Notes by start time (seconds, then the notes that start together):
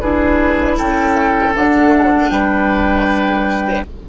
0.00 D4 E4 G#4 B4
0.76 C#4 A4 G5
1.54 D4 F#5
2.29 G3 B4 G5